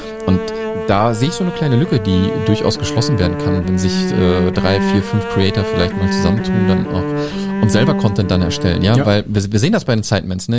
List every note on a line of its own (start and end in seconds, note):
0.00 0.91 A3
0.95 1.83 A#3
1.83 2.74 A3
2.74 3.62 D3
3.62 4.53 F#3
4.56 5.00 G3
5.00 5.45 A#3
5.45 5.90 A3
5.91 6.37 G3
6.39 6.83 F#3
6.83 7.29 D3
7.31 8.19 G3
8.19 9.10 D3